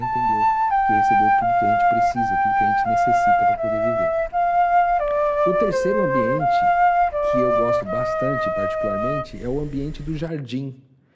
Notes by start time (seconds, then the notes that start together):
0.00 A5
0.70 G5
1.41 F5
2.15 G5
2.84 F5
3.57 E5
4.32 F5
4.99 D5
5.71 C5
6.39 F5
7.11 D5
7.84 D#5